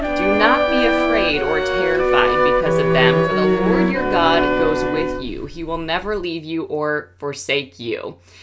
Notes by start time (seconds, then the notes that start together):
0.00 B3 D4 D5 G5
0.67 E4
1.32 A#3 F#4 C#5 F#5
1.96 B3 B4 D5
2.63 E3 G4 C#5
3.27 F#3 F#4 A#4
3.62 E4
3.93 B2 D4 F#4 B4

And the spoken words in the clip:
do not be afraid or terrified because of them, for the Lord your God goes with you. He will never leave you or forsake you.